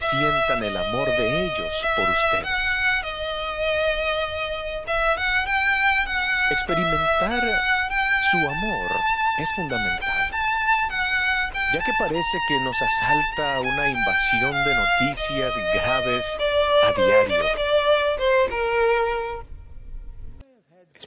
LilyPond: \new Staff \with { instrumentName = "violin" } { \time 4/4 \tempo 4 = 99 e''4 dis''2 e''4 | fis''4 dis''2. | e''8 fis''8 g''4 fis''4 e''4 | fis''4 g''4 a''2 |
fis''8 g''8 a''4 fis''4 g''8 a''8 | ais''4 a''4 ais''8 gis''8 g''4 | f''4 dis''2 d''4 | c''8 d''16 dis''16 d''4 c''8 ais'4. | }